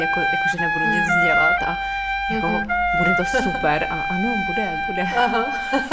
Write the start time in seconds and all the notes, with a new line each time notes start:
0.00 G5
0.56 G#5
1.08 F5
1.57 G5
2.68 F5
3.20 G5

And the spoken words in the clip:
jako, jako že nebudu mm. nic dělat a jako mm-hmm. bude to super a ano, bude, bude. Aha.